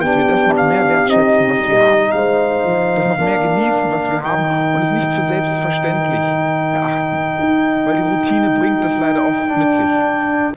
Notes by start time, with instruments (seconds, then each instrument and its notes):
0.00 tuba B3, trombone D4, horn G4, trumpet G5
0.57 trumpet F5
1.06 tuba C4, trombone D#4, trumpet D#5
1.59 tuba G3
2.11 tuba G#3, horn C5, trumpet F5
2.64 tuba F3
3.17 tuba A#3, trombone D4, horn A#4
4.22 tuba D#3, trombone D#4, trumpet G5
7.39 tuba D#4
9.47 trombone D4, tuba D4